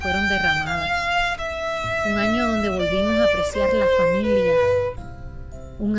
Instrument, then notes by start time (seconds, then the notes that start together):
violin
0.00 G5
0.66 F5
1.38 E5
2.79 D5
3.54 C5
4.23 B4